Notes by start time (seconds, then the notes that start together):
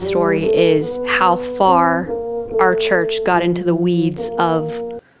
0.00 G3
0.42 A3
0.81 B3
1.65 C4
2.07 A#3
2.50 A3
3.31 F3
4.17 A#3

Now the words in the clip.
story is how far our church got into the weeds of